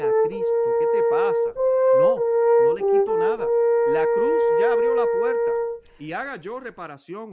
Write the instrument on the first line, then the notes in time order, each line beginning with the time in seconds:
horn
0.00 A4
0.31 A#4
1.56 C5
2.16 A#4
2.79 G4
3.07 A4
3.38 A#4